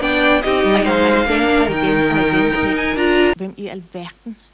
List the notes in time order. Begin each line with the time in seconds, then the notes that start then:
0.00 B3 D4 D5 G5
0.41 C4 D#4 G4 D#5
0.64 G3
0.84 G#3 C5 F5
1.25 A#3 D4 A#4
1.67 D#3 D#4 G5
2.55 D#4
2.76 G#5
2.96 D4 F4 A#5